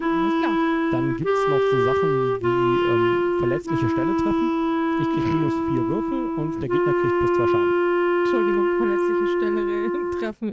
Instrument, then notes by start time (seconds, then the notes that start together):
clarinet
0.00 E4
1.23 G4
2.40 F4
3.64 E4
6.66 F4